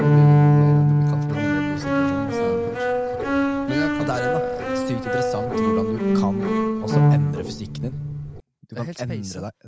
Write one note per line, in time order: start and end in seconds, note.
0.00 1.35 D3
1.35 1.81 D4
1.82 2.28 C#4
2.28 2.74 A#3
2.74 3.20 B3
3.23 3.68 C#4
3.68 4.14 D4
4.14 4.60 B3
4.62 5.04 C4
5.04 5.50 B3
5.53 5.98 A3
5.98 6.44 G3
6.45 6.90 A3
6.90 7.36 D3